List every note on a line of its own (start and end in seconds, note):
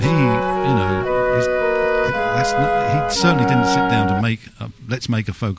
0.00 1.05 F#3
0.00 2.11 F#4
0.00 0.54 B4
0.00 1.03 G#5
0.56 1.05 A#4
1.03 1.58 B3
1.03 3.15 B4
1.03 2.08 D#5
1.58 2.10 A#3
2.10 3.16 G#3
2.10 3.14 G#4
2.10 3.16 F5
3.14 4.21 F#3
3.14 4.19 C#4
3.14 4.20 A#4
3.14 4.21 F#5